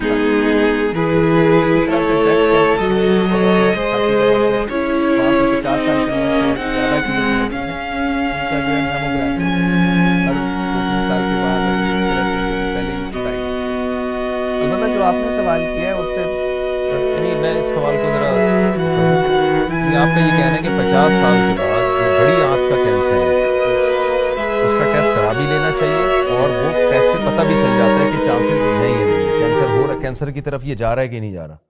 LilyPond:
<<
  \new Staff \with { instrumentName = "violin" } { \time 4/4 \tempo 4 = 64 gis'4 b'4 cis''4 dis''4~ | dis''4 cis''4 dis''4 fis''4 | f''2 gis''4 fis''4~ | fis''2 dis''2~ |
dis''2. e''4 | fis''4 gis''4 fis''4 e''4 | dis''2 e''4 fis''8 e''8 | dis''4~ dis''16 cis''8. b'4 ais'4 | }
  \new Staff \with { instrumentName = "violin" } { \time 4/4 dis'4 gis'4 a'4. cis''8 | c''4 gis'2.~ | gis'2. ais'4~ | ais'2 fis'2~ |
fis'4 b'2.~ | b'2 ais'4 cis''4 | b'2. cis''4~ | cis''8 b'8 ais'4. gis'4 g'8 | }
  \new Staff \with { instrumentName = "viola" } { \time 4/4 b4 e'2 fis'8 a'8 | gis'4 e'4 dis'8 cis'8 dis'8 c'8 | cis'1~ | cis'2 b2~ |
b4 fis'2 gis'4 | fis'4 e'8 dis'8 cis'4 fis'4~ | fis'2 gis'4 fis'4~ | fis'8 gis'8 dis'2. | }
  \new Staff \with { instrumentName = "cello" } { \time 4/4 gis4 e4 a4 fis4 | gis4 cis'4 c'8 ais8 c'8 gis8 | cis'2 f4 fis4~ | fis2 b2~ |
b2 a4 gis8 fis8 | e8 dis8 e4 fis4 ais4 | b4 ais4 gis4 ais4 | b4 g4 gis4 dis4 | }
>>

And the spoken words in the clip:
سال کی عمر تک ٹھیک ہے اسی طرح سے بریسٹ کینسر کے لیے جو خواتین میں چھاتی کا مرض ہے وہاں پر پچاس سال کی عمر سے زیادہ کی جو خواتین ہیں ان کا جو ہے میموگرامز ہوتے ہیں ہر دو تین سال کے بعد اور وہ دیکھتے رہتے ہیں کہ پہلے ہی اس کو ڈائگنوز کر لیا جائے البتہ جو آپ نے سوال کیا ہے اس سے یعنی میں اس سوال کو ذرا وہ کر دوں یعنی آپ کا یہ کہنا ہے کہ پچاس سال کے بعد جو بڑی آنت کا کینسر ہے جی اس کا ٹیسٹ کرا بھی لینا چاہیے اور جی۔ وہ ٹیسٹ سے پتہ بھی چل جاتا ہے کہ چانسز ہیں یا نہیں ہے کینسر کینسر ہو رہا کی طرف یہ جا رہا ہے کہ نہیں جا رہا